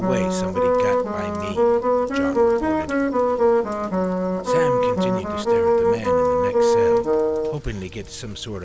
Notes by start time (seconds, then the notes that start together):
0.00 F#3
0.53 B3
1.03 G#3
1.55 A#3
1.80 B3
2.09 C#4
2.33 A#3
2.60 D#4
2.87 C#4
3.11 B3
3.37 A#3
3.64 G#3
3.90 F#3
4.44 B3
4.95 F#3
5.22 G#3
5.44 A#3
6.02 B3
6.52 A#3
7.03 D#3